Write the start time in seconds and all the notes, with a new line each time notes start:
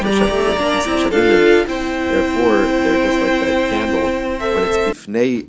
0.00 G3 G4 D5 A#5
0.29 A3
0.57 A#3 D4
0.85 C4 E4
1.10 D4 F4 A4 F5
1.66 C4 E4 C5 G5
4.39 A4 E5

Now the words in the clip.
to Hashem, because they have a piece of Hashem in them, therefore they're just like that candle when it's bifnei